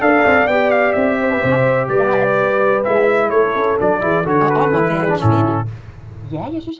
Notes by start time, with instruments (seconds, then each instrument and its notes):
0.00 tuba D4, trombone A4, horn D5, trumpet F5
0.25 tuba C4
0.47 tuba B3, trombone G4, trumpet G5
0.70 trumpet F5
0.92 tuba C4, trumpet E5
1.20 horn C5
1.31 horn B4
1.40 tuba C3, horn C5
1.88 tuba G3, horn B4, trumpet D5
2.84 tuba G#3, trombone E4, trumpet E5
3.29 tuba A3, horn A4, trumpet C#5
3.55 tuba C#4
3.78 tuba F#3, trombone D4, trumpet D5
4.00 tuba E3, trombone E4, horn G#4
4.23 tuba D3, trombone F#4, horn A4, trumpet C#5
4.49 trumpet B4
4.71 tuba E3, trombone E4
4.98 horn G#4
5.09 trombone D4
5.18 tuba A2, trombone C#4, horn E4, trumpet A4